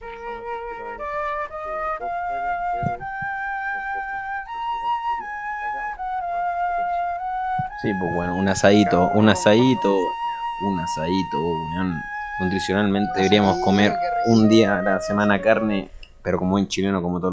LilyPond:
\new Staff \with { instrumentName = "flute" } { \time 4/4 \tempo 4 = 121 ais'2 d''4 dis''4 | f''2 g''2~ | g''4 ais''4. gis''4. | fis''8 f''2 fis''4 gis''8~ |
gis''4. f''4 ais''4.~ | ais''1 | gis''2 fis''2 | f''4 dis''2 cis''4 | }